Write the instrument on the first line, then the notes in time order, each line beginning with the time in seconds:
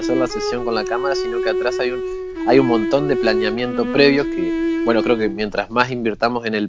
viola
0.00 E4
0.29 G#4
0.57 F#4
2.35 E4
2.96 F#4
3.59 B3
4.19 E4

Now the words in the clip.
hacer la sesión con la cámara, sino que atrás hay un hay un montón de planeamiento previo que, bueno, creo que mientras más invirtamos en el